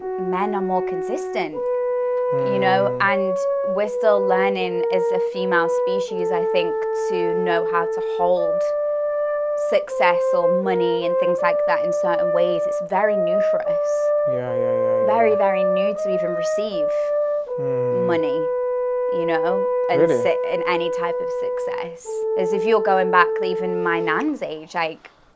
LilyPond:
\new Staff \with { instrumentName = "horn" } { \time 4/4 \tempo 4 = 79 fis'2 b'2 | cis''4 b'4 ais'4 b'4 | a'2. d''4~ | d''4 c''4 ais'8 c''8 d''4~ |
d''4 dis''4 d''4 c''4 | d''4 dis''4 d''4 b'4~ | b'1~ | b'4 a'2. | }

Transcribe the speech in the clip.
men are more consistent, you know, mm. and we're still learning as a female species, I think, to know how to hold success or money and things like that in certain ways. It's very new for us. Yeah, yeah, yeah, yeah. Very, yeah. very new to even receive hmm. money, you know, and Really? si- in any type of success. As if you're going back even my nan's age, like